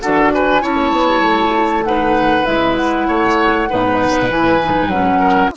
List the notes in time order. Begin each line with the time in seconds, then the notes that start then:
0.00 D4 F#4 A4 F#5
0.34 B4 G#5
0.61 C#4 E4 C#5 A5
0.91 B3
1.21 A3
1.84 D#4 B4 F#5
2.45 G#3 E4 E5
2.76 F#5
3.07 A3 C#5
3.69 B3 D#4 B4
4.29 E3 E4 G#5
4.63 D#4
4.87 F#3 C#4 F#5
5.19 A#4